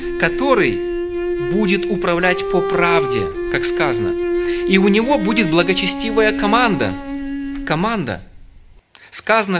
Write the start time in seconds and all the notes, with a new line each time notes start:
0.00 F4
2.20 G4
3.33 F4
5.01 D#4
5.57 C#4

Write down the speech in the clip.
который будет управлять по правде, как сказано. И у него будет благочестивая команда. Команда. Сказано,